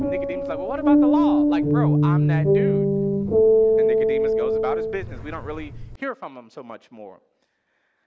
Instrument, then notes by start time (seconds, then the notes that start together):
tuba
0.00 C#4
0.82 D4
1.62 D3
2.44 G3
3.30 A3